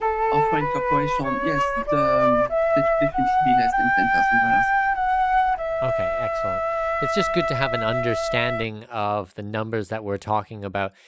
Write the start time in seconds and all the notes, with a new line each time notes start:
0.00 A4
0.60 B4
1.22 C#5
1.86 D5
2.49 E5
3.11 F#5
3.71 G5
4.94 F#5
5.57 E5